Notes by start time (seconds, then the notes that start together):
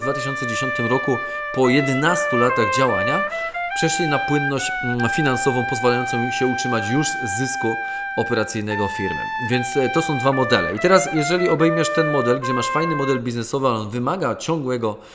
0.00 D5
1.62 E5
2.07 D5
2.48 C5
2.87 D5
3.30 E5
3.53 F5
3.70 G5
4.56 F#5
4.97 G5
8.69 A5
9.51 G5
10.31 D5
10.77 E5
10.96 F5
11.06 G5
11.15 F5
11.37 E5
11.58 D5
12.41 C5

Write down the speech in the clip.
2010 roku, po 11 latach działania, przeszli na płynność mm, finansową pozwalającą się utrzymać już z zysku operacyjnego firmy. Więc e, to są dwa modele. I teraz, jeżeli obejmiesz ten model, gdzie masz fajny model biznesowy, ale on wymaga ciągłego